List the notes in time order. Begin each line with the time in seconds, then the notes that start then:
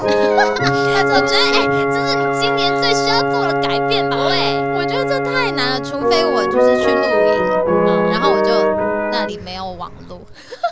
0.00 G#3 D#4 C5 G#5
0.30 F#5
0.56 C#3 C#4 G#4 F5
1.14 C#4
1.67 C#3
6.00 A#3 F#4 C#5
6.52 B3 D#5
6.82 A#3 C#4
7.08 G#3 D#4 B4
7.37 F#3
7.66 F3 G#3 C#5
8.20 G3 D#4 A#4
8.76 G#3 G#4 B4